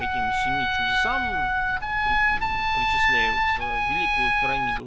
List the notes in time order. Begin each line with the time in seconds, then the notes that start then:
0.00 F#5
1.81 G#5
2.40 A5
3.59 G#5